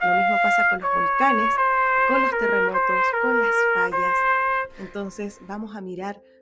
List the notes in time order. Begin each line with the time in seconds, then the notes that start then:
0.00 F5
0.81 C#5
1.57 C5
2.32 A#4
2.73 C5
3.12 A#4
3.91 C5